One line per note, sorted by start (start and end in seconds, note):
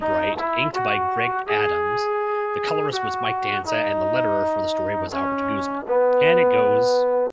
0.00 0.37 D#4
0.38 0.74 E4
0.74 1.46 F#4
1.46 2.92 G#4
2.92 3.65 F#4
3.65 5.11 D#4
5.12 5.85 C#4
5.88 7.30 B3